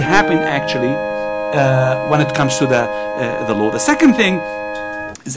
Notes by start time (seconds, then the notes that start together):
0.00 D#3 D#4 A#4 G5
0.53 G#3 C5 G#5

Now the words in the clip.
happen actually when it comes to the, the law. The second thing is